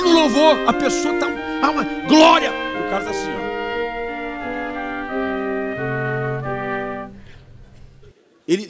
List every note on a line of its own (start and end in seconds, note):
0.00 0.70 C4
0.00 0.69 G4
0.00 1.01 C5
0.00 0.69 D#5
0.69 1.37 D4
0.69 1.35 F4
0.69 1.36 F5
1.04 2.03 A#4
1.35 4.04 D#4
1.35 1.70 D#4
1.35 2.70 G5
1.70 2.03 D4
2.03 2.37 C4
2.03 3.04 C5
2.37 2.71 A#3
2.73 3.07 G#3
2.73 3.06 F5
3.04 3.40 G3
3.04 4.39 A#4
3.04 3.37 G5
3.37 3.72 G#3
3.37 5.06 F5
3.72 4.40 A#3
4.07 5.09 D4
4.39 5.09 B3
4.39 4.73 G#4
4.73 5.75 G4
5.07 5.76 G3
5.07 5.75 C4
5.07 6.41 D#5
5.75 6.43 C3
5.75 6.43 A3
5.75 6.43 F#4
6.41 7.11 G3
6.41 7.11 B3
6.41 7.11 G4
6.41 7.08 D5